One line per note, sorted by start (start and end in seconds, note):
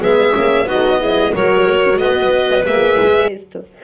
0.00 0.33 G#3
0.00 0.33 B3
0.00 0.66 G#4
0.00 0.68 E5
0.33 0.66 A#3
0.33 0.66 C#4
0.66 1.32 B3
0.66 0.99 D#4
0.66 0.98 F#4
0.66 1.34 D#5
0.99 1.32 E4
0.99 1.32 G#4
1.34 1.99 F#3
1.34 2.64 F#4
1.34 1.98 A#4
1.34 1.98 C#5
1.98 2.65 B3
1.98 3.28 B4
1.98 2.64 D#5
2.64 2.98 A#3
2.64 3.28 G#4
2.64 3.28 E5
3.00 3.28 G#3